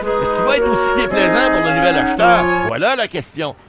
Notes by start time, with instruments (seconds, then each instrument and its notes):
0.00 bassoon G#3, oboe D#4, clarinet G#4, flute B4
0.54 bassoon A#3, clarinet F#4, oboe A#4, flute C#5
1.08 bassoon C4, clarinet D#4, oboe G#4, flute D#5
1.63 clarinet C#4, bassoon C#4, flute F5
1.90 clarinet D#4, flute F#5
2.17 bassoon F3, clarinet F4, oboe C#5, flute G#5